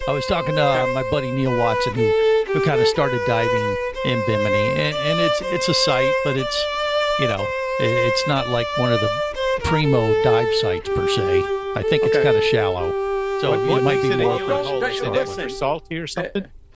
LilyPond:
\new Staff \with { instrumentName = "violin" } { \time 4/4 \tempo 4 = 122 c''2. b'4 | a'4 g'8 a'8 b'2 | c''2 d''4 c''4~ | c''4 d''2 c''4~ |
c''4 d''2 c''8 ais'8 | a'2 g'2 | a'2 g'2~ | g'1 | }